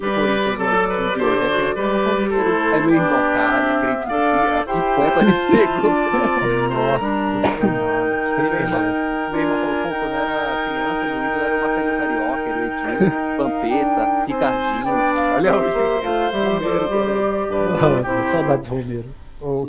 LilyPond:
<<
  \new Staff \with { instrumentName = "flute" } { \time 4/4 \tempo 4 = 103 d''1 | c''4 d''4 e''4 f''4 | g''4 a''2 ais''4~ | ais''4 g''2. |
gis''4 g''2.~ | g''2. f''8 g''8~ | g''8 gis''4 g''8 f''8 e''4 f''8 | e''8 d''2~ d''8 c''4 | }
  \new Staff \with { instrumentName = "oboe" } { \time 4/4 b'4 a'8 b'8 c''4 b'4 | a'4 g'2 d''4 | c''2 d''4. c''8 | ais'1~ |
ais'1~ | ais'1~ | ais'8 c''4 d''4 c''4.~ | c''2 b'4 g'4 | }
  \new Staff \with { instrumentName = "clarinet" } { \time 4/4 g'4 a'4 g'8 fis'8 g'4 | e'4 d'4.~ d'16 b16 a'4 | g'4 f'2. | d'4 dis'2. |
f'4 dis'2.~ | dis'1~ | dis'4. d'4 g'4 f'8 | g'8 a'8 g'4. f'8 e'4 | }
  \new Staff \with { instrumentName = "bassoon" } { \time 4/4 g4 fis4 d4 g4 | a4 b4 c'4 d'4 | e'4 f'8 e'8 d'8 c'8 ais8 a8 | g4 dis2 dis'4 |
d'4 dis'2 dis4~ | dis2~ dis8 dis'4 d'8~ | d'8 c'4 b4 c'8 ais8 a8 | g8 f8 g4 g,4 c4 | }
>>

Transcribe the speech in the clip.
do Corinthians hoje, do time de hoje? Aí a criança é o Romero. Aí meu irmão, cara, não acredito que a que ponto a gente chegou. Nossa senhora, que meu irmão, meu irmão, falou, pô, quando eu era criança, meu ídolo era o Marcelinho Carioca, era o Edilson, Pampeta, Ricardinho. Olha hoje quem é o Romero, caralho. Oh, saudades Romero. Oh,